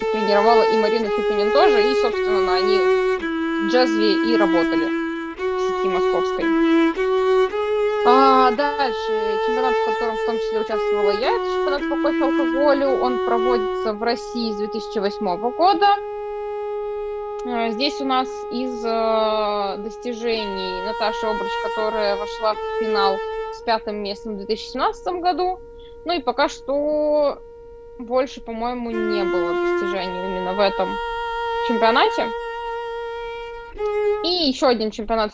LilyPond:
\new Staff \with { instrumentName = "violin" } { \time 4/4 \tempo 4 = 56 a'4 gis'4 fis'4 e'4~ | e'4 fis'4 e'8 fis'8 gis'4 | a'2 gis'8 fis'8 e'4 | fis'4 gis'2.~ |
gis'2. ais'4~ | ais'4 a'4 ais'2~ | ais'2. f'4 | ais'2.~ ais'8 gis'8 | }